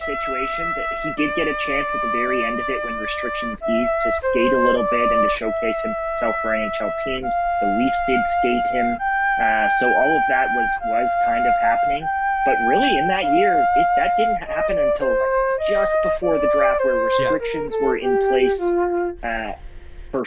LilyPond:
\new Staff \with { instrumentName = "flute" } { \time 4/4 \tempo 4 = 100 e''2 d''2~ | d''2 e''4 c''4 | d''4 e''2. | f''2. g''4~ |
g''2 f''2 | g''2 f''2 | dis''8 d''8 c''4 dis''4 d''4 | c''4 ais'8 a'8 g'4 f'4 | }